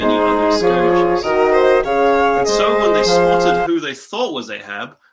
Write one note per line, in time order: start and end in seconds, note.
0.00 0.59 G#3
0.00 0.61 D#4
0.00 1.22 G#4
0.00 0.59 C5
0.59 1.21 F3
0.59 1.22 F4
0.59 1.21 C#5
1.21 1.84 D#3
1.21 1.84 F#4
1.21 1.52 A#4
1.21 1.83 D#5
1.52 1.83 C5
1.84 2.45 C#3
1.84 3.67 G#4
1.84 2.45 C#5
1.84 2.43 F5
2.43 3.04 G#3
2.43 3.67 C5
2.43 3.05 D#5
3.04 3.66 F3
3.04 3.67 F5